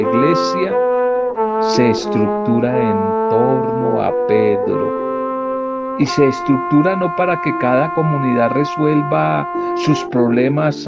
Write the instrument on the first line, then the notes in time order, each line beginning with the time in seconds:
trombone
0.02 C4
0.68 B3
1.33 A3
2.01 G#3
2.71 A3
4.04 B3
4.70 C4
6.07 F4